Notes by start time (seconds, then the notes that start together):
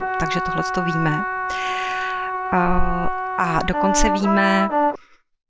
0.00 F#4
3.72 D4
4.23 E4
4.70 D4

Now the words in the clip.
Takže tohle to víme. A dokonce víme,